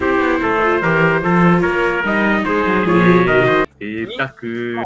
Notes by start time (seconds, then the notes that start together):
0.00 C4 E4 G4 C5
0.20 B3
0.42 A3 A4
0.63 F4
0.81 E3 G4 A#4
1.21 F3 F4 A4
1.60 A#3 A#4 C#5
2.03 G3 D#4 D#5
2.45 G#3 G#4 C5
2.65 F#3
2.85 F3 F4 C#5
3.26 D#3 F#4 A#4 D#5
3.46 C5